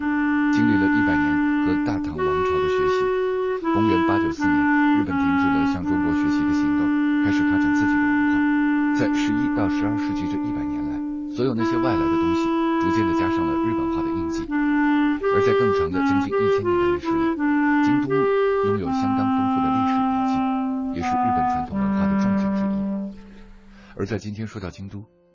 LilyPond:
\new Staff \with { instrumentName = "clarinet" } { \time 4/4 \tempo 4 = 83 d'2. fis'4~ | fis'4 e'4 d'4 cis'4 | d'1~ | d'1 |
e'1 | d'4 g'4 cis'8 g'8 f'8 e'8 | d'4 g'4 c'2~ | c'4 b4 g2 | }